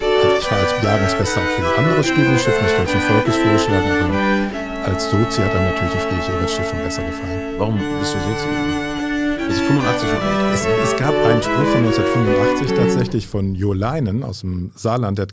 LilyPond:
<<
  \new Staff \with { instrumentName = "violin" } { \time 4/4 \tempo 4 = 147 d''4 g''2 fis''4 | e''4 g''4 fis''4 g''4 | e''4 fis''4 g''4 e''4~ | e''1~ |
e''2. fis''4~ | fis''2. g''16 a''8. | g''8 fis''8 e''2 d''4 | e''8 d''8 cis''4 b'4 a'4 | }
  \new Staff \with { instrumentName = "violin" } { \time 4/4 a'4 d''4 e''4 b'4~ | b'4 c''2 b'4 | a'2 b'4 a'4~ | a'1~ |
a'1~ | a'1 | d''2 cis''4 a'4 | b'4 fis'2. | }
  \new Staff \with { instrumentName = "viola" } { \time 4/4 fis'4 b'4 a'2 | g'8 fis'8 e'4 a'4 d'4 | e'4 d'2 cis'4~ | cis'1~ |
cis'2. d'4~ | d'2. e'4 | d'4 b'4 a'8 g'8 fis'4 | e'2 d'4 cis'4 | }
  \new Staff \with { instrumentName = "cello" } { \time 4/4 d'8 cis'8 b4 cis'4 dis'4 | e'8 d'8 c'8 b8 a4 b4 | c'4 d'4 g4 a4~ | a1~ |
a2. d4~ | d2 d'4 cis'4 | b8 a8 g4 a4 d4 | gis4 ais4 b4 fis4 | }
>>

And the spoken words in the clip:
Also ich war als Jahrgangsbester auch für die andere Studienstiftung des Deutschen Volkes vorgeschlagen, aber als Sozi hat einem natürlich die Friedrich-Ebert-Stiftung besser gefallen. Warum bist du Sozi geworden? Bist du 85 schon eingetreten, es, ne? es gab einen Spruch von 1985 tatsächlich von Jo Leinen aus dem Saarland, der hat